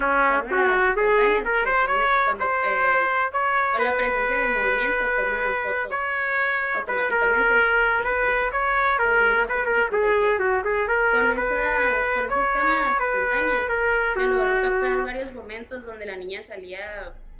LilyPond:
\new Staff \with { instrumentName = "trumpet" } { \time 4/4 \tempo 4 = 127 cis'4 fis'4 gis'4 ais'8 c''8 | cis''4 c''2 cis''4 | b'1~ | b'8 cis''2 b'8 ais'4~ |
ais'4 b'4 cis''4 ais'4 | b'8 ais'8 gis'4 fis'8 gis'8 ais'4 | b'2 cis''4. b'8~ | b'4 ais'4 fis'2 | }